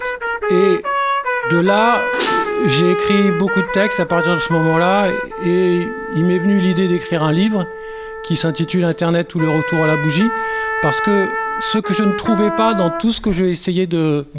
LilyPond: \new Staff \with { instrumentName = "trumpet" } { \time 4/4 \tempo 4 = 147 b'8 ais'8 gis'4 cis''4 b'8 ais'8 | b'4. a'8 gis'2~ | gis'8 ais'8 b'4 ais'4 b'4~ | b'4 a'2.~ |
a'1~ | a'2. b'4~ | b'4 a'2.~ | a'4 gis'4 e'2 | }